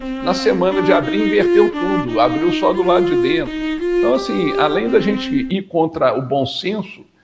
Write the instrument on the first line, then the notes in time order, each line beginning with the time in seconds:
viola
0.00 C4
0.71 D4
1.03 D#4
1.37 F4
1.72 D4
2.07 D#4
2.74 F4
3.47 D#4
3.79 F4
4.14 G4
4.84 C4